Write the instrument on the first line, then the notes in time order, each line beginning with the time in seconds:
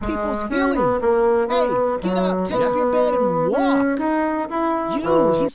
bassoon
0.01 G#3
0.49 C#4
0.75 B3
1.01 A#3
1.47 B3
2.02 F#3
2.50 B3
3.50 C#4
3.98 D#4
4.50 E4
5.02 E3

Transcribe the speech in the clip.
people's healing. Hey, get up, take yeah. up your bed, and walk. You, he's